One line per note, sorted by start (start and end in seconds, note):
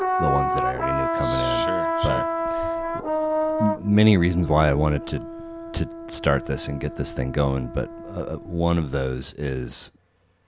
0.00 0.75 F#4
0.78 3.03 E4
3.03 3.78 D#4
3.78 9.00 E4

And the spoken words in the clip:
the ones that I already knew coming in. Sure, But m- many reasons why I wanted to to start this and get this thing going, but uh, one of those is